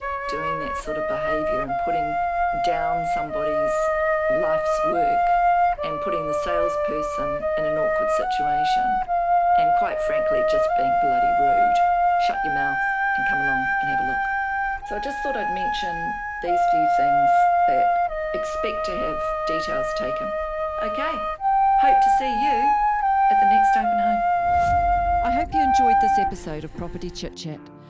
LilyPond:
\new Staff \with { instrumentName = "flute" } { \time 4/4 \tempo 4 = 73 cis''4 dis''4 f''2 | dis''2 f''4 d''4~ | d''4 dis''4 fis''4 f''4 | dis''4 f''2 g''4~ |
g''2 gis''2 | f''2 dis''2~ | dis''2 g''4 gis''4 | g''4 f''2 g''4 | }